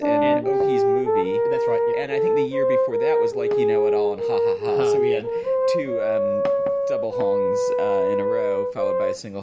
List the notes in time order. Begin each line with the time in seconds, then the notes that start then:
0.01 D4
0.42 G4
1.04 A4
1.23 A#4
2.08 A4
2.51 C5
2.90 A#4
3.31 G#4
4.17 A#4
4.58 G#4
5.23 A#4
5.43 C5
5.84 C#5
7.09 B4
8.75 C5